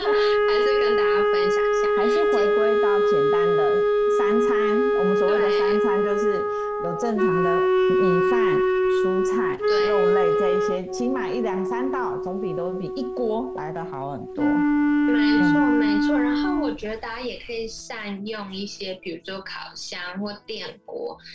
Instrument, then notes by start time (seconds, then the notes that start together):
clarinet
0.00 G#4
7.15 F#4
9.58 G#4
10.78 F#4
14.37 D4